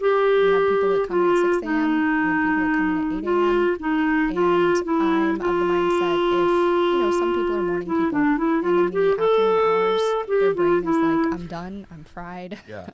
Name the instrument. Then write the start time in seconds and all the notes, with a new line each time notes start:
clarinet
0.00 G4
1.08 F4
1.62 D#4
3.23 F4
3.79 D#4
4.33 F4
4.84 E4
5.39 F4
7.86 E4
8.11 D4
8.37 E4
8.61 F4
8.92 G4
9.17 A4
10.27 G4
10.54 F4
10.82 E4